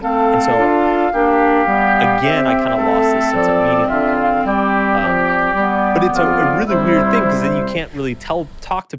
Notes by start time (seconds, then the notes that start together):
0.00 A3 C4 A4 F5
0.56 D4 F4
1.12 A#3 D4 G4
1.66 G3 B3
2.22 C4 E5
2.76 A3 A4
3.33 F3 D5
3.87 D3 F4 E5
4.20 F5
4.44 G3 G4 D5
5.01 F3
5.54 G3 B3
6.11 F2 F4
6.64 C3 G3 E4 C5